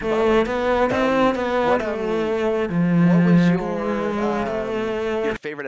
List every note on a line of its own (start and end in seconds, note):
0.01 0.46 A3
0.46 0.90 B3
0.90 1.35 C4
1.35 1.80 B3
1.81 2.69 A3
2.69 3.58 F3
3.59 4.46 G#3
4.46 5.36 A3